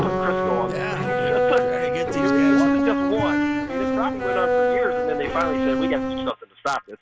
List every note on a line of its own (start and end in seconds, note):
0.00 1.03 F#3
1.03 2.09 B3
2.09 3.14 C#4
3.15 3.67 D4
3.67 4.19 C4
4.19 5.24 B3
5.29 6.30 C4